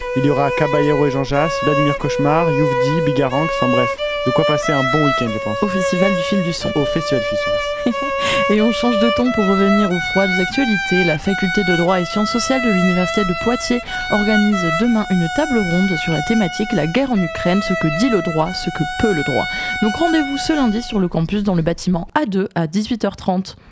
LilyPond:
\new Staff \with { instrumentName = "violin" } { \time 4/4 \tempo 4 = 91 b'2 cis''4 b'4~ | b'4 cis''4 d''4 e''4 | cis''2 d''2 | cis''4 d''4 e''4 fis''4 |
g''4 fis''4 e''2~ | e''4 fis''4 e''8 fis''4.~ | fis''2 e''2 | fis''1 | }